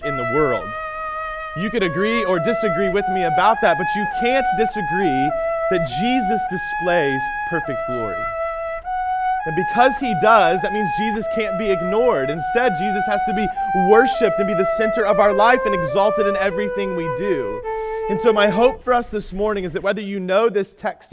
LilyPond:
\new Staff \with { instrumentName = "flute" } { \time 4/4 \tempo 4 = 102 e''4 dis''2 cis''4 | e''4 fis''4 gis''4 fis''4 | gis''8 fis''8 e''4 fis''4 gis''4~ | gis''4 e''2 fis''4 |
gis''4 fis''4 gis''4 e''4~ | e''4 fis''2 g''4 | e''4. d''8 c''4 d''4 | b'2 a'2 | }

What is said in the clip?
in the world. You could agree or disagree with me about that, but you can't disagree that Jesus displays perfect glory. And because he does, that means Jesus can't be ignored. Instead, Jesus has to be worshiped and be the center of our life and exalted in everything we do. And so, my hope for us this morning is that whether you know this text